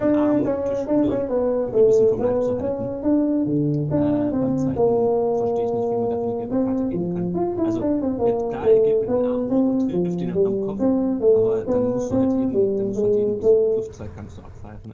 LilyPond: \new Staff \with { instrumentName = "tuba" } { \time 4/4 \tempo 4 = 139 d'4 cis'4 d'8 cis'8 b4 | a4 b4 cis'4 d'4 | d4 d'4 c'4 ais4~ | ais2. c'4 |
f4 f'8 e'8 d'8 c'8 ais4 | a4 b4 c'4 f4 | g4 c'4 a4 b4 | c'4 g4 gis4 a4 | }